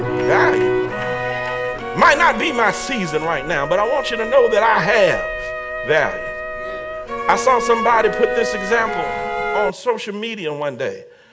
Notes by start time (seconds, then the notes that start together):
0.00 B2 D#4 F#4 B4
0.88 B3 F#4 B4 D#5
1.77 A#3 C#5 F#5
3.53 B3 B4 D#5
7.06 A#3 C#5
7.94 B3 B4 D#5
8.82 G#3 G#4 F5